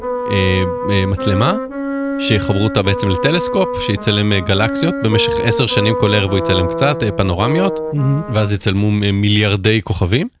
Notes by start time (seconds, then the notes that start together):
0.00 B3
1.16 C4
1.68 C#4
2.83 B3
3.94 G#3
4.54 C#4
5.09 A#3
5.67 B3
6.24 E3
7.38 D#3
7.95 G#3